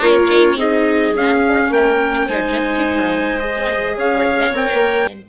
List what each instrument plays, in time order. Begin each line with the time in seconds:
0.00 bassoon A#3, viola F4, clarinet A#4, trumpet C#5
0.56 bassoon C4, viola D#4, clarinet G#4, trumpet D#5
1.14 bassoon C#4, viola C#4, trumpet F5
1.69 bassoon A#3, clarinet A#4, trumpet G5
2.26 bassoon G#3, viola D#4, clarinet C5, trumpet G#5
3.39 viola G#4, trumpet D#5
3.96 bassoon C#4, clarinet C#5, trumpet F5
4.52 bassoon C4, viola A#4, trumpet G5
4.73 bassoon A#3